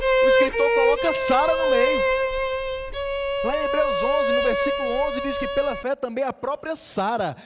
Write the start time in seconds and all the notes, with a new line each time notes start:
0.00 C5
0.52 A#4
0.96 C5
2.93 C#5